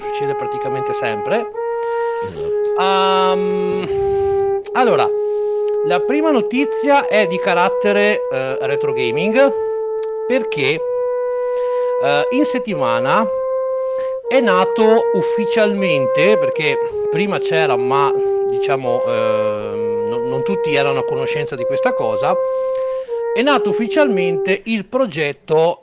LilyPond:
\new Staff \with { instrumentName = "horn" } { \time 4/4 \tempo 4 = 78 gis'2 ais'4 gis'4~ | gis'4 g'4 gis'2~ | gis'8 a'8 b'2 a'4~ | a'2 b'2~ |
b'8 c''2 ais'4.~ | ais'8 c''4 ais'8 gis'8 g'4.~ | g'8 c''4 ais'2~ ais'8 | c''2 ais'8 gis'8 g'4 | }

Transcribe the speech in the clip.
succede praticamente sempre. Esatto. Ehm, allora, la prima notizia è di carattere eh, retro gaming perché eh, in settimana è nato ufficialmente perché prima c'era ma diciamo ehm, non, non tutti erano a conoscenza di questa cosa è nato ufficialmente il progetto